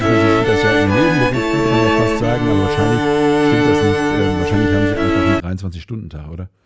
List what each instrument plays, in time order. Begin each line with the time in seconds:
0.00 cello C#4, viola E4, violin A4 E5
0.43 viola D4, cello D4, violin F#5
0.87 cello B3, violin B4 G#5
1.32 cello A3, viola E4, violin C#5 A5
2.20 cello D3, viola D4, violin A4 F#5
4.54 cello D4
4.96 cello C#4, viola E4, violin E5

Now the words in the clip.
Ich meine, Sie sind das ja im Nebenberuf, würde man ja fast sagen, aber wahrscheinlich stimmt das nicht. Ähm, wahrscheinlich haben Sie einfach einfach einen 23-Stunden-Tag, oder?